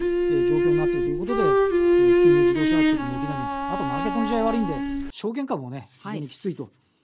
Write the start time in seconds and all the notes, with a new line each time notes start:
0.00 F4
1.28 G4
1.71 F4
2.55 D#4
2.97 C#4